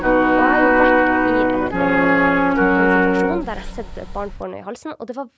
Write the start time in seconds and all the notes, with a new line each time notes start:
0.00 B2 D#4 F#4 B4
1.69 F3 C#4 G#4
1.76 C#5
2.55 F#3 F#4 A#4